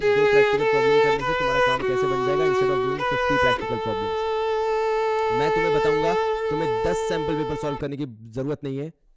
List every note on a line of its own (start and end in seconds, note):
0.00 0.58 G#4
0.58 1.18 A4
1.19 1.79 B4
1.80 2.98 F#4
2.98 3.58 B4
3.59 7.79 A4